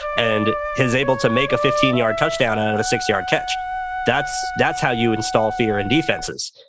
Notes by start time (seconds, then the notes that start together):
0.00 D5
1.01 C#5
1.48 D5
1.92 E5
2.44 F#5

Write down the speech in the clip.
and is able to make a 15 yard touchdown out of a six yard catch. That's that's how you install fear in defenses.